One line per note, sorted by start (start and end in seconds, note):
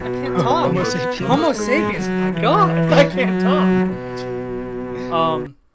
0.00 0.77 B2
0.78 1.17 B3
1.19 1.54 A#3
1.54 1.93 G#3
1.97 2.33 F#3
2.33 3.11 E3
3.12 3.89 F#3
3.89 5.45 B2